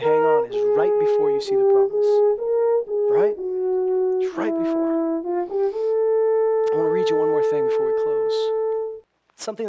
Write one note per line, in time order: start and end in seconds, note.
0.01 0.49 A#4
0.50 1.45 G#4
1.45 1.89 G4
1.89 2.37 G#4
2.38 2.85 A#4
2.87 3.34 G#4
3.37 4.32 F#4
4.32 5.23 E4
5.23 5.47 F4
5.49 5.72 G4
5.72 9.04 A4